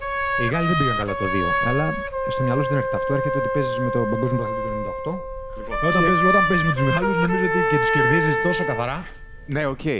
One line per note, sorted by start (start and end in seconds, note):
0.00 0.52 C#5
0.52 1.05 D#5
1.06 2.11 C#5
2.11 5.69 C5
5.69 6.76 D5
6.76 7.01 C5
7.01 7.27 A#4
7.27 8.87 A4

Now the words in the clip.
Οι Γάλλοι δεν πήγαν καλά το 2, αλλά στο μυαλό σου δεν έρχεται αυτό. Έρχεται ότι παίζεις με τον παγκόσμιο πρωταθλητή του 98. Λοιπόν, Όταν, παίζεις, όταν παίζεις με τους Γάλλους, νομίζω ότι και τους κερδίζεις τόσο καθαρά, Ναι, οκ.